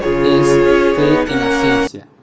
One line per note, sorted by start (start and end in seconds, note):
0.00 0.64 C#3
0.00 0.97 F4
0.00 1.26 G#4
0.00 1.25 C#5
0.64 0.95 C#4
0.95 1.27 B3
0.95 1.28 D#4
1.26 1.87 A#3
1.26 1.87 C#4
1.26 1.87 A#4
1.26 1.87 F#5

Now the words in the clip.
es fe en la ciencia.